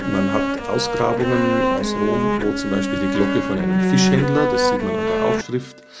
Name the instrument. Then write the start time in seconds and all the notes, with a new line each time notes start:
cello
0.00 C#4
0.58 A#3
1.23 C4
1.80 G#3
2.43 C#4
3.58 F#3
4.21 B3
4.80 A3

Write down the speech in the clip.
Man hat Ausgrabungen aus Rom, wo zum Beispiel die Glocke von einem Fischhändler, das sieht man an der Aufschrift,